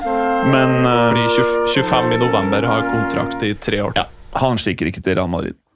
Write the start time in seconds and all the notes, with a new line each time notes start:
0.00 A3 C4 C5 F5
0.45 D#5
0.89 A#3 F4 A#4 D5
1.73 F3 D#4 A4 C5
2.17 C#4 A#4
2.61 A#2 F4